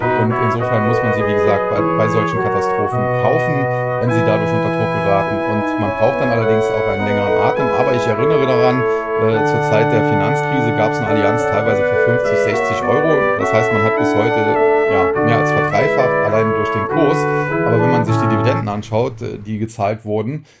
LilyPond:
<<
  \new Staff \with { instrumentName = "trumpet" } { \time 4/4 \tempo 4 = 103 b'8 cis''8 dis''2 cis''4~ | cis''4 dis''2 gis''4~ | gis''2. fis''4~ | fis''4 gis''4 cis''2 |
fis''1~ | fis''4 e''4 d''4 e''4 | fis''4 e''4 d''4 e''8 d''8 | cis''4 b'2 a'4 | }
  \new Staff \with { instrumentName = "horn" } { \time 4/4 fis'4 b'2. | ais'4 b'2.~ | b'2 cis''2 | b'2 a'2~ |
a'2. d''4~ | d''4. cis''8 b'4 a'4~ | a'2. b'4 | a'2 gis'4 e'4 | }
  \new Staff \with { instrumentName = "trombone" } { \time 4/4 dis'8 e'8 fis'4 gis'2 | fis'2. e'4~ | e'1 | dis'4 e'2. |
d'2. a'4 | b'4. fis'4 g'8 fis'8 e'8~ | e'8 d'4 cis'8 fis'4 e'4~ | e'4 fis'4 e'8 d'8 cis'4 | }
  \new Staff \with { instrumentName = "tuba" } { \time 4/4 b,4 b8 ais8 gis8 fis8 e4 | fis4 b,2 e4~ | e4 e'8 dis'8 cis'8 b8 a4 | b8 a8 gis4 a2 |
d2. d'8 cis'8 | b8 a8 gis8 ais8 b4 cis'4 | d'4 a4 d4 gis4 | a4 d4 e4 a,4 | }
>>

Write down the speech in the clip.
und insofern muss man sie, wie gesagt, bei, bei solchen Katastrophen kaufen, wenn sie dadurch unter Druck geraten. Und man braucht dann allerdings auch einen längeren Atem. Aber ich erinnere daran, äh, zur Zeit der Finanzkrise gab es eine Allianz teilweise für 50, 60 Euro. Das heißt, man hat bis heute ja mehr als verdreifacht, allein durch den Kurs. Aber wenn man sich die Dividenden anschaut, äh, die gezahlt wurden,